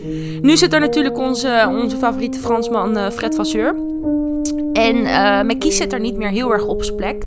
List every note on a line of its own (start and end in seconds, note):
0.00 0.80 D#3
0.80 1.60 A#3
1.62 2.42 C4
2.43 3.21 A#3
3.21 4.01 D#4
4.03 4.82 D4
4.82 5.59 C4
5.59 6.39 G3
6.42 7.22 G#3